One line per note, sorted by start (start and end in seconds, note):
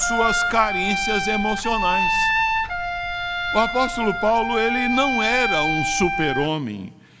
0.00 0.53 F5
0.53 1.61 G5
1.63 2.69 A5
2.69 4.31 F5
4.34 6.48 G5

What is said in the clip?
suas carências emocionais. O apóstolo Paulo ele não era um super-homem,